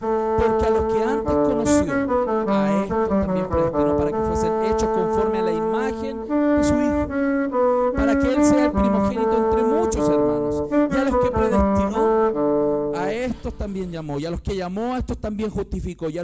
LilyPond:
\new Staff \with { instrumentName = "bassoon" } { \time 4/4 \tempo 4 = 146 a2. d4 | d'8 cis'8 b8 a8 g4 a8 g8 | fis8 e8 d4 a2~ | a2.~ a16 d'8.~ |
d'4~ d'16 cis'4 b4 cis'8.~ | cis'16 d'4 g4 a4.~ a16~ | a16 d4.~ d16 d'8 cis'8 b8 a8 | g4 a4 d2 | }